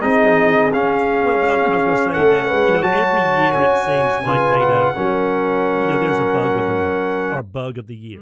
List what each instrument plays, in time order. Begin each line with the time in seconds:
0.00 tuba C4, trombone D#4, horn G#4, trumpet D#5
0.73 tuba C#4, trombone C#4, trumpet F5
2.12 tuba A3, horn A4, trumpet F#5
2.46 tuba G#3, horn B4
2.81 tuba F#3, trombone F#4, horn C#5, trumpet A5
3.52 tuba C#4, trumpet G#5
4.24 tuba C#3, trombone F4, horn B4
4.59 trumpet F#5
4.94 tuba F#3, trombone C#4, horn A#4